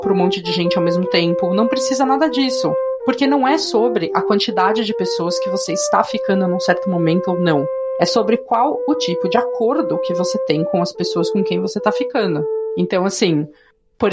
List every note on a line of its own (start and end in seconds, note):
0.01 0.42 G4
0.43 0.62 A4
0.62 1.02 C5
1.02 1.22 B4
1.23 2.03 C5
2.03 2.24 A4
2.25 2.44 B4
2.44 3.00 C5
3.00 3.20 A#4
3.22 3.42 A4
3.45 3.63 G4
3.63 4.03 F4
4.04 4.45 G4
4.47 4.87 A4
4.88 5.26 A#4
5.26 5.66 C5
5.66 6.06 D5
6.07 8.50 C5
8.55 9.71 B4
9.71 10.52 C5
10.53 10.93 D5
10.94 11.75 A4
11.76 12.14 B4
12.14 12.95 A4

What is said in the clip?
por um monte de gente ao mesmo tempo, não precisa nada disso. Porque não é sobre a quantidade de pessoas que você está ficando num certo momento ou não. É sobre qual o tipo de acordo que você tem com as pessoas com quem você está ficando. Então, assim, por